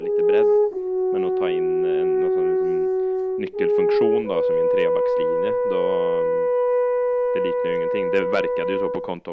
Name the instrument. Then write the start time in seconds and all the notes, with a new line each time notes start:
horn
0.00 G#4
0.71 F#4
3.53 G#4
4.24 B4